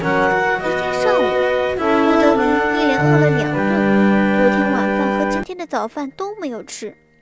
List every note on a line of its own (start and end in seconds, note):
0.00 0.61 F#3
0.00 0.30 C#4
0.00 0.59 A#4
0.00 0.59 F#5
0.31 1.77 F#4
0.59 1.79 B3
0.59 1.78 B4
0.59 1.77 D#5
1.77 2.37 C#4
1.77 2.35 E4
1.77 3.51 A4
1.77 2.36 E5
2.35 5.43 D4
2.35 2.96 D4
2.35 3.54 F#5
2.98 3.54 D3
3.51 5.43 G3
3.51 5.42 B4
3.51 5.43 G5